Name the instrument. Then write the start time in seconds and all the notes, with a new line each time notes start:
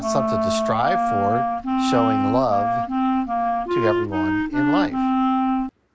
clarinet
0.00 A3
0.80 A#3
1.63 C4
2.48 A#3
2.87 C4
3.26 A#3
3.66 F4
4.08 D#4
4.49 D4
4.89 C4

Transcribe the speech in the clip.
something to strive for, showing love to everyone in life.